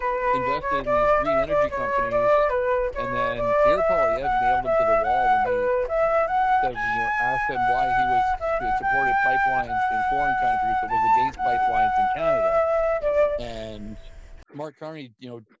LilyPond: \new Staff \with { instrumentName = "flute" } { \time 4/4 \tempo 4 = 143 b'4. cis''8 d''4 e''8 d''8 | cis''4 d''4 b'4 cis''4 | d''4 e''4 fis''4 e''4 | fis''4 b'4 e''4 fis''4 |
gis''2 fis''2 | e''8 fis''8 g''2 fis''4~ | fis''2 a''4 fis''4~ | fis''4 e''2 d''4 | }